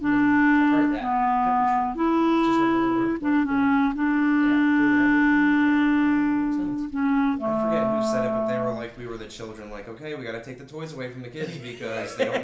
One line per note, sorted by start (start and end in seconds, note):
0.00 0.98 D4
0.99 1.95 B3
1.95 3.18 E4
3.20 3.44 D4
3.44 3.93 C#4
3.94 6.89 D4
6.90 7.38 C#4
7.38 8.85 A3